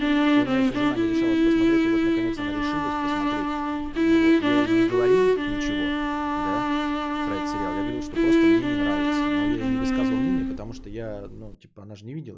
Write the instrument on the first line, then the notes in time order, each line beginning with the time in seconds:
viola
0.00 D4
0.45 C4
0.74 D4
0.95 E4
2.37 D4
3.95 E4
4.42 D4
4.65 E4
4.89 F#4
5.36 D4
8.15 E4
8.61 D4
9.58 C4